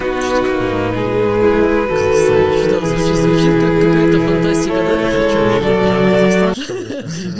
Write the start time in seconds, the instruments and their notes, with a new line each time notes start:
0.00 cello B3, viola D#4, violin F#4 B4
0.47 cello A#3
0.95 cello G#3, violin G#4
1.40 viola E4
1.87 cello D#3, viola F#4, violin A4
2.80 cello E3, viola E4, violin G#4
4.68 cello A3, violin A4 C#5
5.15 cello G#3
5.61 cello F#3, viola F#4, violin D5